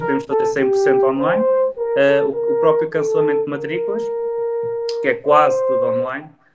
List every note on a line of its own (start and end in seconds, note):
0.00 0.29 A#4
0.29 0.57 A4
0.57 1.15 G4
1.16 1.74 C5
1.76 2.05 A#4
2.06 2.32 A4
2.32 2.91 A#4
2.91 3.49 A4
3.50 5.23 A#4
5.23 6.10 C5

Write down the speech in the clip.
que podemos fazer 100% online. O, o próprio cancelamento de matrículas, que é quase tudo online.